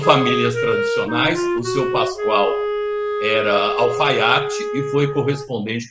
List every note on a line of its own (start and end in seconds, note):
0.01 0.53 G#4
0.53 1.06 A#4
1.07 1.33 D#4
1.33 1.60 F4
1.61 2.14 F#4
2.14 5.48 G#4